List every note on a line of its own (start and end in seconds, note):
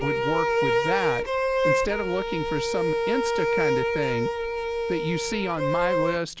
0.00 1.24 A#4
1.25 1.87 C5
1.88 5.57 A#4
5.57 6.17 C5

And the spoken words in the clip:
would work with that instead of looking for some Insta kind of thing that you see on my list